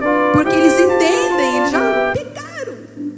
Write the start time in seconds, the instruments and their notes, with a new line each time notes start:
0.00 tuba D4, trombone F4, horn B4, trumpet D5
0.43 tuba E4, trombone G4, horn C5, trumpet G5
0.87 tuba F4, trumpet A5
1.10 horn B4
1.29 trombone F4, horn C5
1.50 horn D5
1.69 tuba C4, trombone G4, horn E5, trumpet G5
1.93 tuba B3